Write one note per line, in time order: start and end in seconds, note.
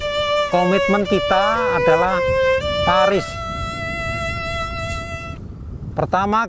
0.00 0.50 D5
0.50 1.02 C#5
1.05 1.55 D5
1.55 2.07 B4
2.08 2.60 C5
2.60 3.12 D5
3.13 5.35 E5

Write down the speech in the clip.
komitmen kita adalah Paris. Pertama